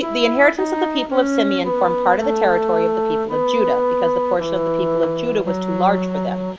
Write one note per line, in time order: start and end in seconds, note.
0.00 0.55 E4
0.56 1.09 D#4
1.09 1.63 C#4
1.63 2.18 B3
2.20 3.28 A3
3.28 4.37 B3
4.38 5.44 E3
5.44 6.54 F#3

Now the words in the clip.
the inheritance of the people of Simeon formed part of the territory of the people of Judah, because the portion of the people of Judah was too large for them.